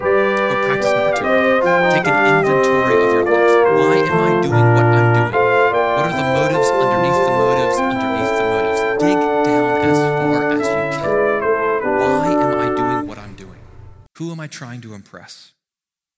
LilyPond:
<<
  \new Staff \with { instrumentName = "trumpet" } { \time 4/4 \tempo 4 = 147 d''2 g''8. f''16 dis''4 | g''4 f''4 dis''2 | d''4 c''2 ais'4~ | ais'4 f''4 g''2 |
a''2. g''4~ | g''2 fis''2~ | fis''2 e''4 d''4 | c''4 b'4 a'2 | }
  \new Staff \with { instrumentName = "horn" } { \time 4/4 b'2 d''4 c''4~ | c''4 g'2 f'4~ | f'4 g'4 f'2~ | f'4 c''4 d''4 c''4~ |
c''2.~ c''8. ais'16 | a'1~ | a'2. b'4 | a'4 g'4 fis'2 | }
  \new Staff \with { instrumentName = "trombone" } { \time 4/4 g'1 | f'8 dis'8 d'4 c'2 | ais2 a4 d'4~ | d'4 f'2 e'4 |
f'2.~ f'8 e'8~ | e'2 d'2~ | d'2 e'2~ | e'4 d'2. | }
  \new Staff \with { instrumentName = "tuba" } { \time 4/4 g2 b4 c'4 | f4 g4 c'4 a4 | ais4 dis4 f4 ais,4~ | ais,4 a4 ais4 c'8 ais8 |
a8 g8 f8 g8 a8 ais8 c'4 | cis'2 d'2 | d4 d'4 cis'4 gis4 | a4 b8 c'8 d'2 | }
>>